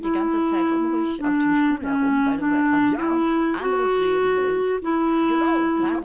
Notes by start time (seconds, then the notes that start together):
0.00 E4
1.18 D4
1.80 C#4
2.38 D4
2.97 E4
3.59 F#4
4.82 E4